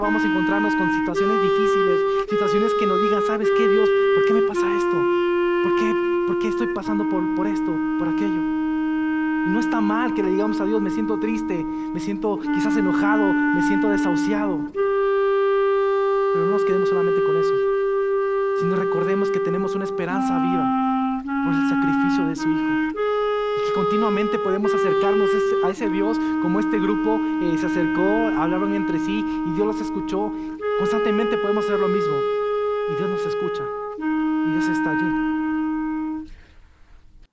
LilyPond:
\new Staff \with { instrumentName = "clarinet" } { \time 4/4 \tempo 4 = 53 dis'4 g'4 gis'4 g'4 | f'2 dis'2~ | dis'2. d'4~ | d'4 g'2.~ |
g'4.~ g'16 c'4 cis'4 dis'16~ | dis'16 gis'4. g'4 dis'4~ dis'16~ | dis'2. gis'4~ | gis'2 dis'2 | }